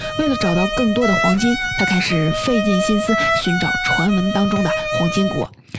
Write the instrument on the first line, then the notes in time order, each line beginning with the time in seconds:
violin
0.01 D#5
1.01 E5
1.37 F#5
2.09 D#5
3.07 E5
3.43 F#5
4.08 D#5